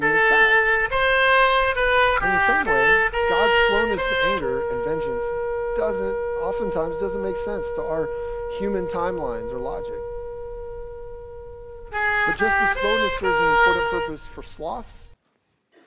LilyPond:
\new Staff \with { instrumentName = "oboe" } { \time 4/4 \tempo 4 = 136 a'2 c''2 | b'4 g'4 a'4 ais'4~ | ais'4 c''4 ais'2~ | ais'1~ |
ais'1~ | ais'1~ | ais'2. gis'4 | g'4 c''4 ais'2 | }